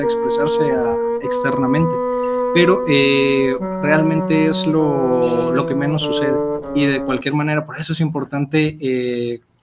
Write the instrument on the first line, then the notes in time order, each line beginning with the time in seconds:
bassoon
0.00 A#3
1.21 B3
3.58 F#3
4.76 E3
5.98 D3
6.61 C#3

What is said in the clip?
a expresarse a, externamente pero eh, realmente es lo, lo, que menos sucede. Y de cualquier manera, por eso es importante,